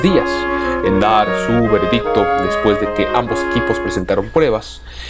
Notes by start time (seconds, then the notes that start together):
0.00 C#3 F4 G#4 C#5
0.45 C#4
0.63 C4
0.82 A#3 C#5
1.06 G#3
1.22 F#3 A#4 D#5
1.62 G#3 G#4 C5
2.02 D#3 C#5 F5
2.26 C#3
2.44 G#3 D#5
2.80 G#2 C5
3.03 F#4
3.23 C#3 F4 G#4 C#5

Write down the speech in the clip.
días en dar su veredicto después de que ambos equipos presentaron pruebas.